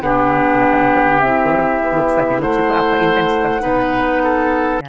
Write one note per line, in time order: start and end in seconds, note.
0.00 1.20 B3
0.00 1.22 D4
0.00 2.41 G4
0.00 1.20 F#5
1.20 1.80 C4
1.20 3.60 E4
1.20 2.40 E5
1.81 2.41 B3
2.41 3.61 A3
2.41 3.61 C5
2.41 4.81 F#5
3.60 4.81 B3
3.60 4.80 D#4
3.60 4.21 B4
4.23 4.81 A4